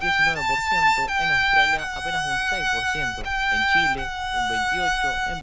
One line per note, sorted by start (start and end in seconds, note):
0.00 0.35 G5
0.35 1.07 A5
1.07 1.78 G5
1.78 3.23 F#5
3.24 3.97 G5
3.97 5.41 F#5